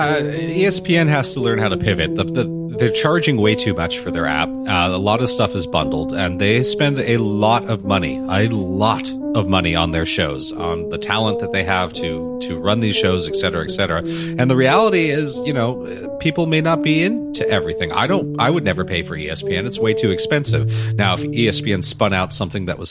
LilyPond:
\new Staff \with { instrumentName = "tuba" } { \time 4/4 \tempo 4 = 88 d8 e8 fis4 g8 f8 e4 | a4 b4 c'4. b8~ | b8 c'4 gis4 g4 c'8~ | c'4. d'4 dis'4 gis8~ |
gis8 ais4 b4. a8 g8 | fis8 e4 a4 b4 cis'8~ | cis'8 d'4 a4 d4 fis8~ | fis8 g8 a4 a,4 d4 | }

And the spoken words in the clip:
uh, ESPN has to learn how to pivot. The, the, they're charging way too much for their app. Uh, a lot of stuff is bundled, and they spend a lot of money, a lot of money on their shows, on the talent that they have to to run these shows, et cetera, et cetera. And the reality is, you know, uh, people may not be into everything. I don't. I would never pay for ESPN. It's way too expensive. Now, if ESPN spun out something that was